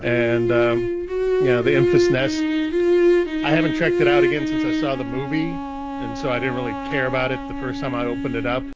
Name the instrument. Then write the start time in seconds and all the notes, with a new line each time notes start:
viola
0.03 F4
1.08 F#4
1.62 F4
2.18 D#4
2.71 F4
3.26 D#4
3.83 F4
4.35 D#4
4.92 C#4